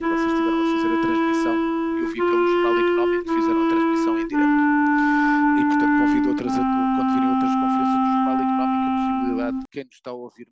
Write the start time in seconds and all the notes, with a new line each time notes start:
0.00 E4
2.16 F4
3.24 E4
4.29 D4
6.41 C4